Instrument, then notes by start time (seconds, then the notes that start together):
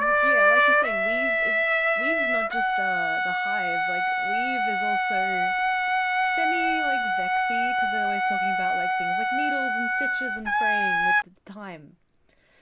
trumpet
0.00 D5
0.83 E5
2.50 F#5
10.45 G#5